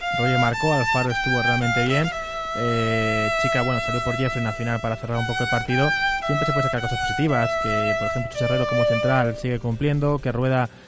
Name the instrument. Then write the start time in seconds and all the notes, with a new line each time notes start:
violin
0.00 F5
0.53 A5
1.09 G5
1.61 F5
1.89 E5
2.03 F5
2.12 E5
5.13 F#5
5.68 G5
6.21 E5
6.77 F#5
7.28 E5
8.34 D5